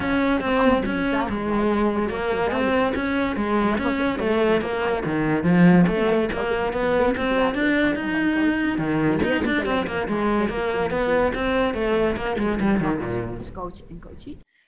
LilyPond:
\new Staff \with { instrumentName = "cello" } { \time 4/4 \tempo 4 = 143 cis'4 c'4 cis'4 gis4~ | gis4 ais4 c'4 cis'4 | gis4 cis'4 a4 ais4 | dis4 f4 a4 ais4 |
b4 c'4 d'4 dis'4~ | dis'4 dis4 dis'8 d'8 c'8 ais8 | gis4 ais4 b4 c'4 | a4 ais8 gis8 g8 dis8 ais,4 | }